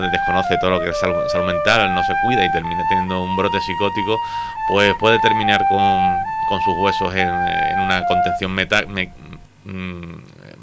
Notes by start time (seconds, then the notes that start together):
0.00 G5
0.43 F5
0.65 D#5
0.88 D5
1.74 G5
2.62 A5
3.06 A#5
4.54 A5
4.75 A#5
4.99 A5
5.42 G5
6.24 A5
7.17 G5
7.98 F5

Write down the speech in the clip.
desconoce todo lo que es salud, mental, no se cuida y termina teniendo un brote psicótico, pues puede terminar con, sus huesos en, una contención mmm,